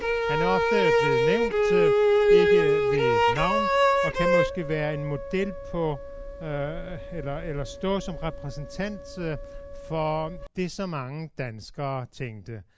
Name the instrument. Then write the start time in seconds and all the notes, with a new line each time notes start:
violin
0.00 A#4
1.50 G#4
2.97 A#4
3.36 C#5
4.14 C5
4.49 C#5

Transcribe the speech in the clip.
Han er ofte blevet nævnt, øh, ikke ved navn, og kan måske være en model på, øh, eller, eller stå som repræsentant øh, for det, som mange danskere tænkte.